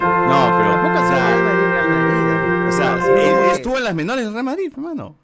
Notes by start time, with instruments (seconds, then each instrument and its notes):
0.00 tuba F3, trombone F4, horn A4, trumpet C5
1.19 trombone G4, horn A#4
1.79 tuba E3
2.42 tuba F3
2.99 tuba G3, trombone F4, horn C5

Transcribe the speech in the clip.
No, pero. Tampoco ha sido sea, Real Madrid, Real Madrid. ¿ah? O sea, ha sido él- como que- estuvo en las menores del Real Madrid, hermano.